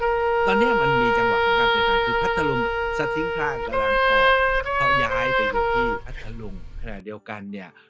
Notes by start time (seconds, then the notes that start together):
0.00 A#4
3.71 C5
4.64 C#5
5.09 C5
5.53 A#4